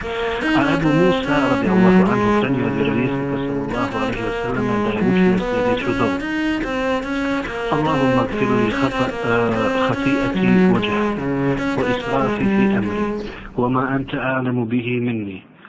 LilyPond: \new Staff \with { instrumentName = "cello" } { \time 4/4 \tempo 4 = 145 ais4 dis'8 cis'8 c'4 cis'4 | fis4 gis4 cis2~ | cis4 cis'8 c'8 ais4 gis4 | fis4 b4 cis'4 dis'4 |
c'4 cis'4 ais4 c'4 | gis4 cis'8 c'8 ais4 c'4 | cis'4 fis4 gis4 cis4 | cis'8 b8 ais8 gis8 g4 gis4 | }